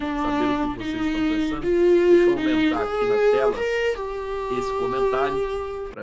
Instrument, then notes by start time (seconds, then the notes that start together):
viola
0.00 D4
0.79 D#4
1.63 F4
2.36 D#4
2.74 G#4
3.56 A#4
3.95 G4